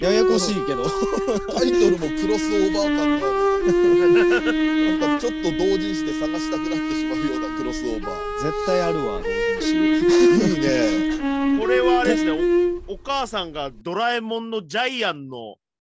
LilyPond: \new Staff \with { instrumentName = "viola" } { \time 4/4 \tempo 4 = 150 fis'4 g'2. | f'4 dis'2 d'4 | g'4 f'2 dis'4~ | dis'8 d'8 dis'2.~ |
dis'1 | gis'2. ais'4 | dis'4 f'4 dis'2 | cis'4 fis'8 f'8 dis'4 f'4 | }